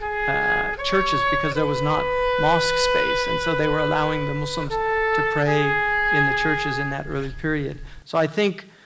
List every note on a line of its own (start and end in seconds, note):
0.00 0.77 G#4
0.77 1.55 C#5
1.55 4.66 B4
4.70 5.45 A4
5.45 7.01 G#4